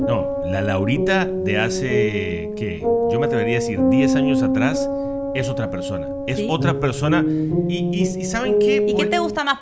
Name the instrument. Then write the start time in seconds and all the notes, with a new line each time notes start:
tuba
0.00 C#4
0.95 F#3
1.87 G#3
2.82 A#3
3.76 C4
4.70 C#4
6.58 C#3
7.04 D#3
7.51 F3
7.97 F#3
8.43 G#3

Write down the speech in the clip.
No, la Laurita de hace, ¿qué? Yo me atrevería a decir 10 años atrás es otra persona. Es ¿Sí? otra persona. Y, y- y ¿saben qué? ¿Y Por- qué te gusta más?